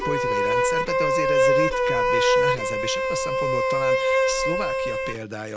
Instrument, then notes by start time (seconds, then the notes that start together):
violin
0.00 B4
0.86 C5
1.71 B4
2.57 C5